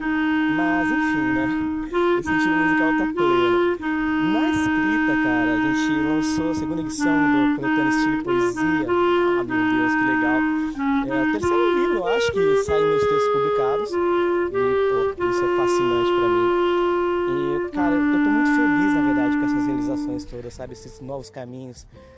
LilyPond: \new Staff \with { instrumentName = "clarinet" } { \time 4/4 \tempo 4 = 95 dis'2. f'8 dis'8~ | dis'4 f'4 dis'2~ | dis'2. d'4 | dis'4 f'8 dis'8 f'4 dis'4~ |
dis'4 cis'8 dis'8 f'4 ais'8 g'8 | gis'2 f'4 g'4 | f'1 | d'1 | }